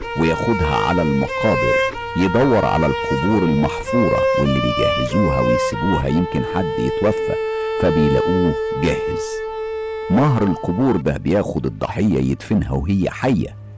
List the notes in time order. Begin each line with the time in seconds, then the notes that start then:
0.01 A#4
1.28 C5
1.93 A#4
3.85 C5
4.45 D5
5.10 C5
5.72 A#4
6.08 A4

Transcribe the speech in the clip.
وياخدها على المقابر يدور على القبور المحفورة واللي بيجهزوها ويسيبوها يمكن حد يتوفى فبيلاقوه جاهز. مهر القبور ده بياخد الضحية يدفنها وهي حية